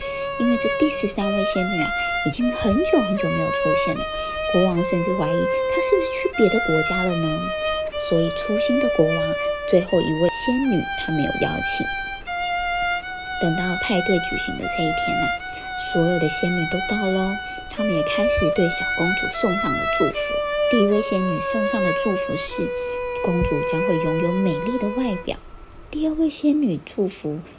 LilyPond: \new Staff \with { instrumentName = "violin" } { \time 4/4 \tempo 4 = 76 cis''4. dis''8 f''4 dis''4 | cis''4 dis''4 c''2 | f''4 dis''4 d''2~ | d''8 ais''4 g''2 f''8~ |
f''8 fis''2 f''4 fis''8~ | fis''2~ fis''8 d''4 fis''8~ | fis''8 e''4 d''4 cis''4.~ | cis''8 b'2.~ b'8 | }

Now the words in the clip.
因为这第十三位仙女啊，已经很久很久没有出现了。国王甚至怀疑她是不是去别的国家了呢？所以粗心的国王最后一位仙女他没有邀请。等到派对举行的这一天呢、啊，所有的仙女都到喽，他们也开始对小公主送上了祝福。第一位仙女送上的祝福是，公主将会拥有美丽的外表。第二位仙女祝福